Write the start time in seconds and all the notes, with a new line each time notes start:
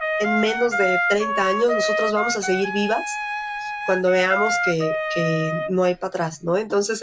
0.00 D#5
0.24 F5
0.46 F#5
0.71 F5
1.19 C#5
1.68 D#5
2.15 F5
2.41 F#5
2.62 G#5
4.05 F#5
4.29 F5
4.79 D#5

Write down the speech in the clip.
en menos de 30 años nosotros vamos a seguir vivas cuando veamos que, que no hay para atrás, ¿no? Entonces,